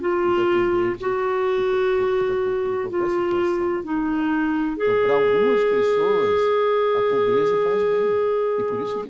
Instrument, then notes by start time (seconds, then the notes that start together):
clarinet
0.00 F4
1.00 F#4
2.89 F4
3.84 D#4
4.76 G#4